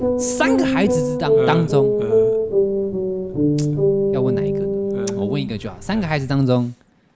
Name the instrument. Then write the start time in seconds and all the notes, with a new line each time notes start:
tuba
0.00 B3
0.42 C4
0.85 B3
1.25 A3
1.68 G#3
2.08 A3
2.51 G3
2.92 F#3
3.34 D3
3.76 G3